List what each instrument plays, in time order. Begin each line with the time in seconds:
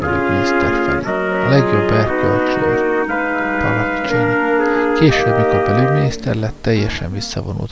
0.00 bassoon C#4, clarinet F4, trumpet G#4 F5
1.03 bassoon F#3, clarinet F#4, trumpet A#4 D#5
1.55 clarinet F4, trumpet G#4
2.05 bassoon B3, clarinet D#4, trumpet F#4
2.58 bassoon A#3
3.06 bassoon G#3, trumpet B4 F5
4.07 bassoon A#3, clarinet D4, trumpet A#4
4.58 trumpet G#4
5.08 bassoon D#3, clarinet A#3, trumpet G4 D#5